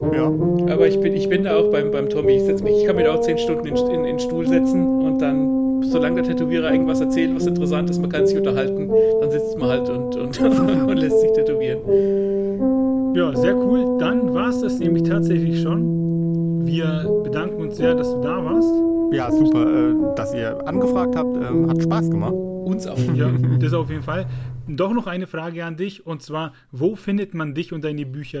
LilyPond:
\new Staff \with { instrumentName = "tuba" } { \time 4/4 \tempo 4 = 81 dis8 f8 g4 gis4 g8 gis8 | ais4 b4 c'2 | b4 c'4 f4 g4 | a4 b4 c'4 a4 |
g4 c'4 b2 | e2. gis4 | b4 e'4 dis'4 cis'4 | b4 e4 fis4 b,4 | }